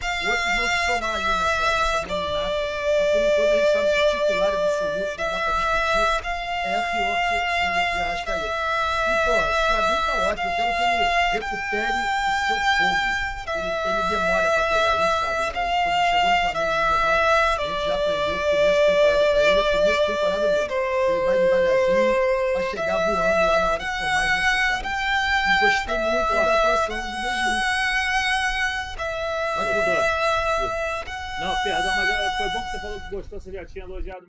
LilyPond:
\new Staff \with { instrumentName = "violin" } { \time 4/4 \tempo 4 = 58 f''4 e''4 d''2~ | d''4 e''4 f''2 | e''2 f''4 g''4~ | g''4 e''2 f''4 |
e''4 d''2. | c''2 e''4 fis''4 | g''4 e''4 fis''2 | e''2 fis''2 | }